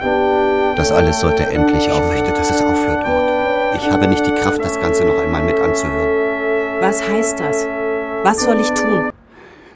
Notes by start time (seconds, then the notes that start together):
0.00 B3 D4 G4 G5
0.74 A3 C#4 A4
1.53 D4 F#5
3.03 B3 B4 G5
3.42 C#4
3.81 D4 A4 F#5
4.56 A3 C#4 E5
8.36 B3 D4 D5
8.72 G#4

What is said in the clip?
Das alles sollte endlich ich aufhören. Ich möchte, dass es aufhört, Urt. Ich habe nicht die Kraft, das Ganze noch einmal mit anzuhören. Was heißt das? Was soll ich tun?